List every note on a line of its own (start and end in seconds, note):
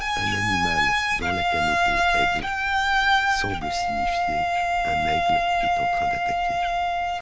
0.00 1.20 G#5
1.21 2.41 F5
2.42 3.61 G5
3.61 7.21 F5